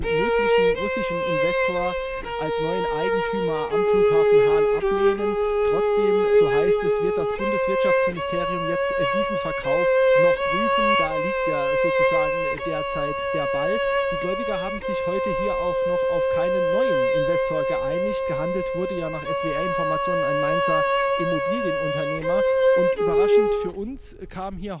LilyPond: \new Staff \with { instrumentName = "violin" } { \time 4/4 \tempo 4 = 81 ais'4 c''2 ais'4~ | ais'4 gis'4. g'8 gis'4~ | gis'2 c''4 cis''4~ | cis''4 c''4 cis''4 c''4~ |
c''4 cis''2. | c''1~ | c''2 cis''2~ | cis''2 c''4 gis'4 | }